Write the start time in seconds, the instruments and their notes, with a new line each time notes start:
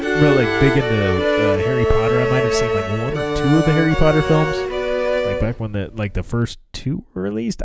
0.00 cello D4, viola F#4, violin A4 F#5
0.40 cello E4, viola G4
0.79 cello F#4, viola A4, violin D5
1.17 cello D4, violin B4
1.55 cello A3, violin C#5 E5
3.14 cello D3, violin D5 F#5
3.90 cello A#3, viola F#4, violin C#5
4.68 cello B3, violin B4 D5